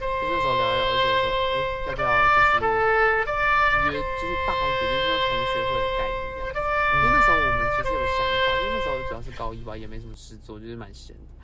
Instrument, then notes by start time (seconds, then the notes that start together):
oboe
0.00 C5
1.97 D5
2.61 A4
3.26 D5
3.93 C5
6.54 D5
7.84 C5